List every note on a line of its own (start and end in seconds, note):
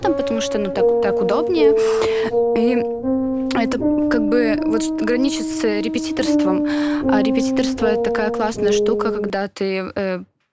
0.01 0.76 C#4
0.76 1.52 A#3
1.56 2.30 A3
2.30 3.02 A#3
3.02 3.78 C4
3.80 4.56 D4
4.56 6.25 D#4
6.25 7.00 D4
7.02 7.78 C4
7.78 8.54 A#3
8.55 9.30 G#3